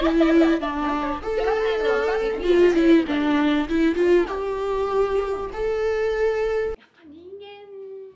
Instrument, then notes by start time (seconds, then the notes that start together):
viola
0.01 E4
0.60 D4
1.22 A4
2.43 F4
2.74 E4
3.07 D4
3.68 E4
3.95 F4
4.27 G4
5.53 A4